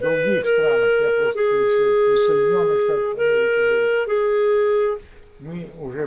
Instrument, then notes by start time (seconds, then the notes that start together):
clarinet
0.00 B4
0.44 A#4
1.35 G#4
3.16 A#4
4.06 G#4